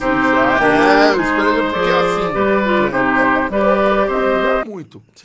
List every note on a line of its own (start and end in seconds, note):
0.00 0.59 C4
0.00 0.58 D#4
0.00 1.16 G4
0.00 0.58 C5
0.58 1.17 A#3
0.58 1.14 D4
0.58 1.12 G4
1.12 1.74 G#3
1.12 1.72 D#4
1.12 1.42 G#4
1.12 1.70 C5
1.42 2.30 C5
1.71 2.32 F3
1.71 2.32 G#4
1.71 2.88 D5
2.32 2.91 G3
2.32 2.61 G4
2.32 2.91 B4
2.64 2.90 F4
2.90 3.49 C3
2.90 3.48 D#4
2.90 3.50 G4
2.90 3.50 C5
3.49 4.08 G3
3.49 4.63 G4
3.49 4.07 B4
3.49 4.10 D5
4.07 4.63 C4
4.07 4.63 C5
4.07 4.63 D#5